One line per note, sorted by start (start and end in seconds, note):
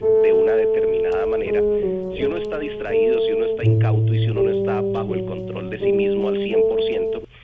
0.00 1.45 A3
1.45 1.81 G#3
1.81 2.17 F#3
2.19 2.88 G#3
2.88 3.61 A3
3.62 4.34 A2
4.34 5.07 G3
5.07 5.79 F#3
5.80 6.50 G3
6.50 7.22 A3